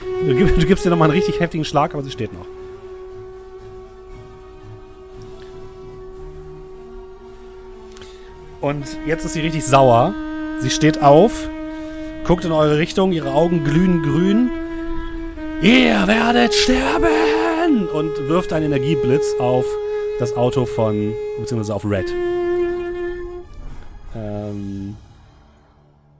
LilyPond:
\new Staff \with { instrumentName = "viola" } { \time 4/4 \tempo 4 = 82 fis'4 gis'4 fis'2~ | fis'1~ | fis'1 | dis'1~ |
dis'2 e'2~ | e'4 dis'4 gis'4 a'4 | gis'1~ | gis'2 f'2 | }